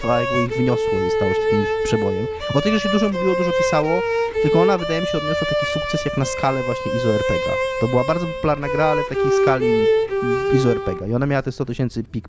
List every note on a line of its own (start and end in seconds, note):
0.00 0.48 C#5
0.48 2.40 A4
2.40 3.12 D5
3.12 3.83 C5
3.83 4.31 A#4
4.33 4.78 A4
4.78 6.21 D5
6.21 8.61 C5
8.62 9.10 B4
9.13 9.60 G4
9.60 10.08 A4
10.09 11.05 G4